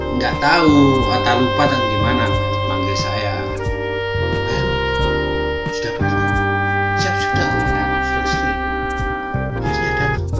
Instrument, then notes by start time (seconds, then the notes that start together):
oboe
0.00 C5
3.58 A#4
6.00 G4
9.62 G#4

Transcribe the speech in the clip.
nggak tahu atau lupa atau gimana manggil saya. Baru sudah berapa siap sudah komandan biasanya ada.